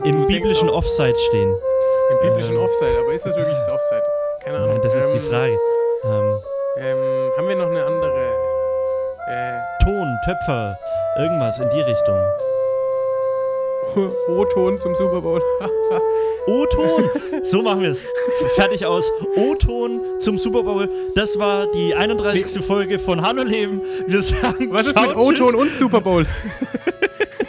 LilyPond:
\new Staff \with { instrumentName = "horn" } { \time 4/4 \tempo 4 = 75 g'8 a'8 ais'4 c''4 ais'4 | d''4. c''4 ais'4 c''8 | cis''8 c''2. f''8~ | f''4. e''4 d''4 c''8~ |
c''4. b'4 c''8 b'8 a'8~ | a'8 b'4 fis'4 b'4 a'8 | g'8 fis'2 gis'4. | fis'1 | }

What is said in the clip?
Im du biblischen Offside stehen. Im biblischen ähm, Offside, aber ist das wirklich das Offside? Keine Ahnung. Nein, das ist die Ähm, Frage. Ähm, Ähm, haben wir noch eine andere? Äh, Ton, Töpfer, irgendwas in die Richtung. O-Ton zum Super Bowl. O-Ton. So machen wir es. Fertig aus. O-Ton zum Super Bowl. Das war die 31. Folge von Hallo Leben. Wir sagen Was ist mit O-Ton und Super Bowl?